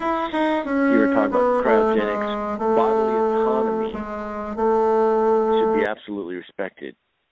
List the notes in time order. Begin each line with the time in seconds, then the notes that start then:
0.00 E4
0.32 D#4
0.64 C#4
1.30 B3
1.64 A3
1.96 G#3
2.58 A3
3.93 G#3
4.56 A3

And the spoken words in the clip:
you were talking about cryogenics, bodily autonomy should be absolutely respected.